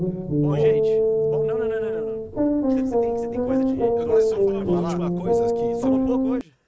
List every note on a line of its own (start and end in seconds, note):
0.00 0.29 F#3
0.29 0.55 D3
0.55 2.30 A3
2.36 2.62 D4
2.62 2.91 C4
2.91 3.34 A#3
3.34 3.47 B3
3.47 3.77 C4
3.80 4.08 A#3
4.08 4.36 A3
4.36 4.65 G3
4.66 5.24 F3
5.26 5.82 A#3
5.82 6.40 C4